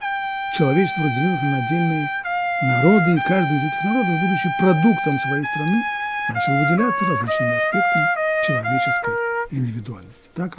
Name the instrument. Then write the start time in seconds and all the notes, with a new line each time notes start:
trumpet
0.00 G5
2.24 F5
3.16 G5
5.42 G#5
6.34 F5
6.77 C#5
7.27 D#5
7.72 F5
8.16 D#5
8.63 F5
9.03 A#4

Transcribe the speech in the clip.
Человечество разделилось на отдельные народы, и каждый из этих народов, будучи продуктом своей страны, начал выделяться различными аспектами человеческой индивидуальности. Так